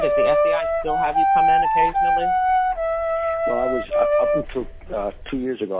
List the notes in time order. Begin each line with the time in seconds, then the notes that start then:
0.00 D5
0.56 E5
0.84 F#5
1.13 G5
1.62 A5
1.93 G5
2.19 F#5
2.75 E5
3.90 D5